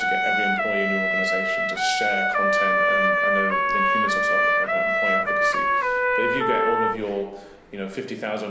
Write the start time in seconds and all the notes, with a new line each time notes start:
0.00 F#5
0.58 E5
1.75 F#5
2.34 D5
3.50 C#5
4.07 D5
4.67 E5
5.25 D5
5.53 C#5
5.81 B4
6.39 A4